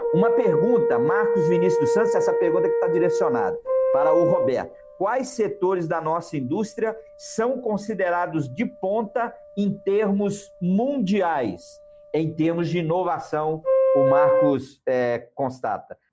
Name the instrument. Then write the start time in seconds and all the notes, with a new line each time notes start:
horn
0.00 A#4
3.65 C5
4.56 D5
13.64 C5